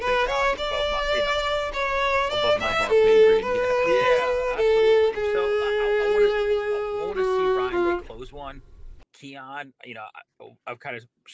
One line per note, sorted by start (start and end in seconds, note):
0.00 0.27 B4
0.27 0.55 C#5
0.57 1.71 D5
1.73 2.30 C#5
2.30 2.58 D5
2.60 2.88 E5
2.89 3.42 A4
3.42 4.56 B4
4.56 5.13 A4
5.15 7.14 G#4
7.14 7.71 F#4
7.71 8.00 F4